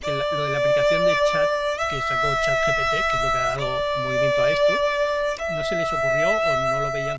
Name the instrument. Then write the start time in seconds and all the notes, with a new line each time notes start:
violin
0.02 D5
1.78 E5
3.58 D5
5.38 E5